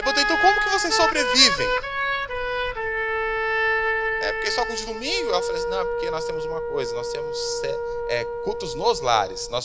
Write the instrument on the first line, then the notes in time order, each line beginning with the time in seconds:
oboe
0.01 G#4
0.89 A4
1.15 B4
1.37 C#5
1.57 B4
1.82 C#5
2.29 B4
2.75 A4
5.04 A#4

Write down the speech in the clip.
eu perguntei, então como que vocês sobrevivem? É porque só culto de domingo? Eu falei assim, não, é porque nós temos uma coisa, nós temos é, cultos nos lares, nós